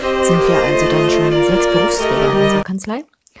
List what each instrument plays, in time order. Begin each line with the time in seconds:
0.00 cello C4, viola G4, violin C5 D#5
0.35 cello A#3
0.64 cello A3, viola F4
1.30 cello A#3, violin A#4 D5
1.97 cello A3, viola G4, violin D#5
2.31 cello G3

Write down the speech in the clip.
sind wir also dann schon sechs Berufsträger in unserer Kanzlei.